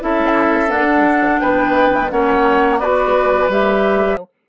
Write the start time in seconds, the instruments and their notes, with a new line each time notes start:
0.00 bassoon C#4, clarinet E4, oboe A4, flute E5
0.68 clarinet D4, bassoon D4, flute F#5
1.39 bassoon B3, oboe B4, flute G5
2.10 bassoon A#3, clarinet C#4, oboe C#5, flute F#5
2.79 bassoon B3, clarinet F#4, oboe B4, flute D5
3.48 bassoon G3, clarinet G4, flute E5